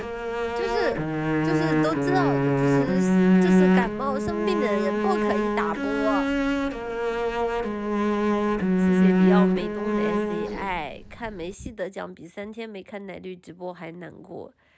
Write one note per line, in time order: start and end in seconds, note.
0.00 0.95 A#3
0.97 1.92 D#3
1.94 2.86 C#3
2.86 3.81 F#3
3.84 5.74 G#3
5.76 6.71 C#4
6.71 7.64 A#3
7.64 8.59 G#3
8.60 9.55 F#3
9.58 10.54 G#3